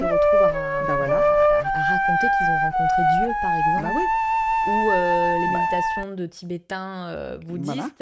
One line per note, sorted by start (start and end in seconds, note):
0.00 0.11 E5
0.11 0.52 D5
0.52 1.07 C#5
1.07 1.62 D5
1.63 2.70 G5
2.70 3.25 F#5
3.26 3.81 G#5
3.83 6.03 A5